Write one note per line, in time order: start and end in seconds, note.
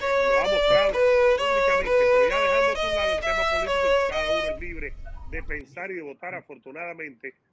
0.00 0.44 C#5
0.44 0.90 D5
0.93 1.37 B4
1.37 1.83 C#5
1.85 2.30 B4
2.30 2.75 C#5
2.75 3.20 D#5
3.22 3.66 E5
3.66 4.11 C#5
4.11 4.57 D#5